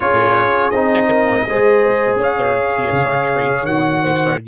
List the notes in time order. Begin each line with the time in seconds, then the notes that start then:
0.00 C#4 F4 G#4 C#5
0.70 C4 D#4 D#5
1.08 A#4
1.48 G#3 G#4 C5
2.15 C#4 C#5
2.22 F5
2.91 C#3
3.62 D#3 F#4 F#5
4.02 C5